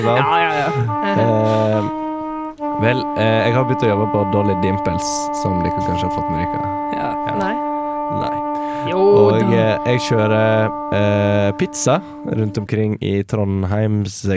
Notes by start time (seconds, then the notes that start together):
0.00 G#4
0.84 D4
1.69 D#4
2.54 D4